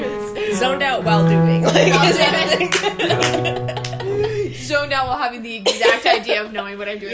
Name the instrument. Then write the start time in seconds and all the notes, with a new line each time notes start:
double bass
0.00 G#3
0.52 F#3
1.04 E3
2.07 F#3
3.08 B2